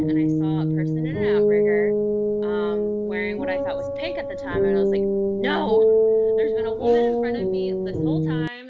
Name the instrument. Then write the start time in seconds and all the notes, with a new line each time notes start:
tuba
0.00 D#3
1.13 G#3
3.38 C#4
4.53 G3
5.66 A3
6.81 A#3
7.37 F#3
7.94 D#3